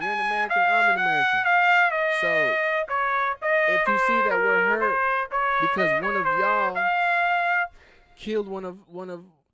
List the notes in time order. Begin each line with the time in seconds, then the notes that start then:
0.00 G#5
0.49 F5
0.97 F#5
1.44 F5
1.91 D#5
2.88 C#5
3.41 D#5
3.86 C5
4.30 A#4
4.80 C5
5.31 C#5
5.77 D#5
6.02 C#5
6.24 C5
6.75 F5